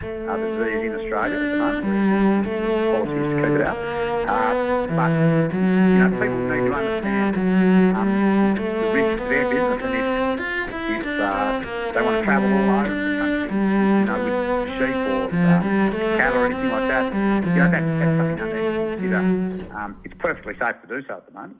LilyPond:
\new Staff \with { instrumentName = "cello" } { \time 4/4 \tempo 4 = 98 a2 d'4 g4 | a4 d4 ais4 b4 | e4 fis4 b,4 a8 g8 | fis4 g4 a4 b4 |
c'4 f'8 e'8 d'8 c'8 ais8 a8 | g4 d'4 g4 b4 | c'4 f8 g8 a8 b8 c'4 | g8 f8 e4 a4 fis4 | }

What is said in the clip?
uh, the disease in Australia at the moment, and, the policy is to keep it out. Uh, but, you know, people need to understand um, the risk to their business, and if, if uh, they want to travel all over the country, you know, with sheep or um, cattle or anything like that, you know, that's, that's something they need to consider. Um, it's perfectly safe to do so at the moment.